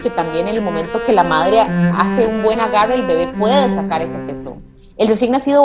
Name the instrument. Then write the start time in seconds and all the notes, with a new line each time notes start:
cello
0.00 A#3
0.58 G#3
0.84 A#3
1.12 C4
1.66 F3
1.94 G3
2.26 A3
2.51 B3
2.81 C4
3.33 G3
3.88 C3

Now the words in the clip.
que también en el momento que la madre hace un buen agarre, el bebé puede sacar ese pezón. El recién nacido